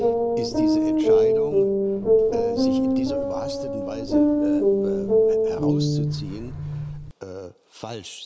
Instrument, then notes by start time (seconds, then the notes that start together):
tuba
0.00 A#3
0.53 D#4
1.03 A3
1.51 G3
2.05 A3
2.31 A#3
2.56 C4
3.05 C#4
4.10 D4
4.59 G3
5.08 A3
5.58 D3